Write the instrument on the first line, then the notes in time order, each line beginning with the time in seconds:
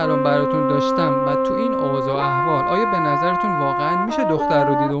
trombone
0.00 C4
2.20 F4
4.08 D#4
4.38 D4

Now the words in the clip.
الان براتون داشتم و تو این اوضاع احوال آیا به نظرتون واقعا میشه دختر رو دید و